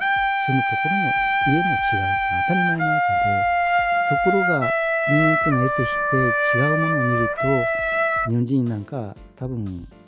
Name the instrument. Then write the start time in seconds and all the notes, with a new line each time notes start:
trumpet
0.00 G5
2.79 F5
4.61 E5
5.50 D5
7.36 E5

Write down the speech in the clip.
住むところも家も違うってのは当たり前なわけでところが人間っていうのは得てして違うものを見ると日本人なんか多分